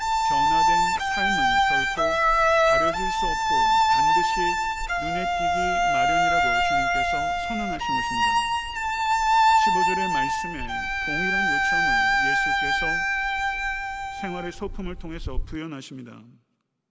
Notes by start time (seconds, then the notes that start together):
0.00 A5
0.99 G5
1.97 E5
2.93 A5
4.88 F5
7.79 A#5
8.74 A5
10.67 G5